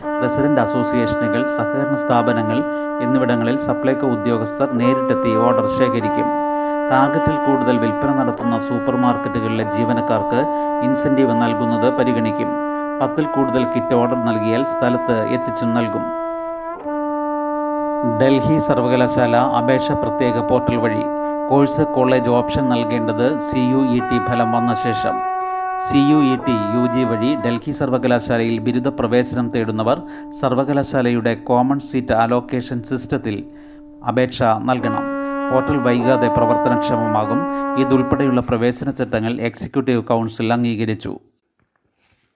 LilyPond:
\new Staff \with { instrumentName = "trombone" } { \time 4/4 \tempo 4 = 50 d'1 | c'4 d'2 cis'4 | d'2. e'4~ | e'2 d'2~ |
d'1 | fis'2 e'4 d'4~ | d'1~ | d'4 cis'4 d'4 cis'4 | }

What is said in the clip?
റെസിഡന്റ് അസോസിയേഷനുകൾ സഹകരണ സ്ഥാപനങ്ങൾ എന്നിവിടങ്ങളിൽ സപ്ലൈകോ ഉദ്യോഗസ്ഥർ നേരിട്ടെത്തി ഓർഡർ ശേഖരിക്കും. ടാർഗറ്റിൽ കൂടുതൽ വിൽപ്പന നടത്തുന്ന സൂപ്പർ മാർക്കറ്റുകളിലെ ജീവനക്കാർക്ക് ഇൻസെന്റീവ് നൽകുന്നത് പരിഗണിക്കും. പത്തിൽ കൂടുതൽ കിറ്റ് ഓർഡർ നൽകിയാൽ സ്ഥലത്ത് എത്തിച്ചും നൽകും. ഡൽഹി സർവകലാശാല അപേക്ഷ പ്രത്യേക പോർട്ടൽ വഴി കോഴ്സ് കോളേജ് ഓപ്ഷൻ നൽകേണ്ടത് സി യു ഇ ടി ഫലം വന്ന ശേഷം. C U E T U G വഴി ഡൽഹി സർവകലാശാലയിൽ ബിരുദ പ്രവേശനം തേടുന്നവർ സർവകലാശാലയുടെ കോമൺ സീറ്റ് അലോക്കേഷൻ സിസ്റ്റത്തിൽ അപേക്ഷ നൽകണം. പോർട്ടൽ വൈകാതെ പ്രവർത്തനക്ഷമമാകും. ഇതുൾപ്പെടെയുള്ള പ്രവേശന ചട്ടങ്ങൾ എക്സിക്യൂട്ടീവ് കൗൺസിൽ അംഗീകരിച്ചു.